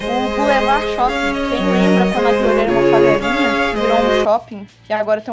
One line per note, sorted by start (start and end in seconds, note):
0.00 1.06 G#3
0.00 1.61 G#4
0.00 1.06 C5
0.00 1.06 D#5
1.07 1.59 C#4
1.07 2.13 C#5
1.07 1.33 F5
1.33 2.67 D#5
1.59 2.12 F#3
1.59 2.13 A#4
2.13 2.67 G#3
2.13 2.40 G#4
2.13 2.67 C5
2.40 2.64 F#4
2.64 3.20 C#3
2.64 3.18 F4
2.64 3.20 G#4
2.64 3.21 C#5
3.20 3.73 C#4
3.20 4.02 G#4
3.20 3.74 C#5
3.20 3.75 F5
3.75 4.25 G#3
3.75 4.25 C5
3.75 4.25 D#5
4.02 4.25 F#4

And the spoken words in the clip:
O Boulevard Shopping. Quem lembra quando aquilo ali era uma favelinha que virou um shopping e agora tem